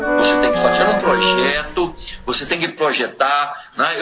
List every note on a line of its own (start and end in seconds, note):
0.00 0.53 B3
0.00 0.52 D4
0.00 0.50 F#4
0.00 1.01 D5
0.52 1.03 F3
0.52 1.02 B3
0.52 1.02 G#4
1.01 1.54 F#3
1.01 1.53 F#4
1.01 1.52 A#4
1.01 1.51 C#5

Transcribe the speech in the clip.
Você tem que fazer um projeto, você tem que projetar, né?